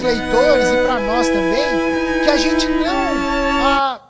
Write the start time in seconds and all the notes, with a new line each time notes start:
0.00 B3 D#4 B4 F#5
0.94 E4 G#5
1.93 D#4
2.83 C#4 C#5 A5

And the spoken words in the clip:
leitores e para nós também, que a gente não ah,